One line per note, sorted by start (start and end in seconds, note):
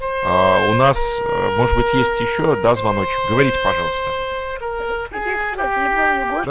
0.00 0.92 C5
0.94 2.75 A#4
2.75 4.59 C5
4.60 5.06 A#4
5.11 5.57 G#4
5.57 6.46 G4